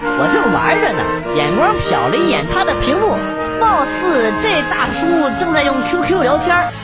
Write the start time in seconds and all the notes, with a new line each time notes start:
0.00 A#3 D4 F4 A#4
0.60 D#3 D#4 G4
0.90 A4 C5
1.21 A#2 F4 A#4 D5
1.82 D#3 G4 D#5
2.14 G3
2.42 A#3 F4 D5
2.77 G#3
3.04 G3 D#4 D#5
3.34 D#3
3.65 G#3 G#4 C5
4.28 G#2
4.89 C#3 C#4 F5
5.48 A#3 D4 F4
6.11 D#4 F#5
6.42 F5